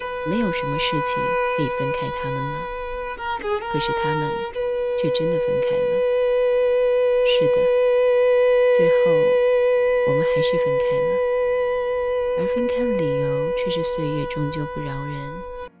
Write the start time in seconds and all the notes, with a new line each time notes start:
0.00 B4
3.17 A#4
3.42 G#4
3.61 A#4
4.55 B4